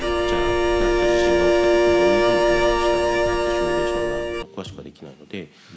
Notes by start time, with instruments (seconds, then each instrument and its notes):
0.00 cello A#3, viola F4, violin D5 A#5